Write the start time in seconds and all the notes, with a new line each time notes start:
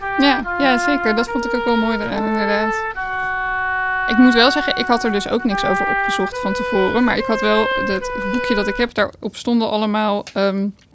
0.00 G4
0.43 F4
1.26 A#4
2.13 A4
2.95 F#4
5.48 G4
6.31 B4
7.18 C5
8.00 B4